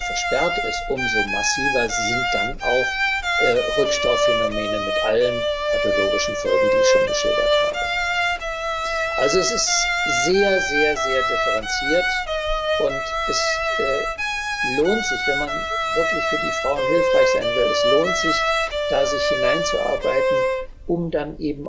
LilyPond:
\new Staff \with { instrumentName = "violin" } { \time 4/4 \tempo 4 = 93 f''4. g''8 gis''4 f''4 | g''4 f''8 dis''8 d''4 dis''4 | d''2 c''4 d''4 | f''4 e''2 f''4 |
g''4 e''4 fis''4 dis''4 | e''2 gis''4 fis''4 | e''2 c''4 d''4 | e''4 d''2 c''4 | }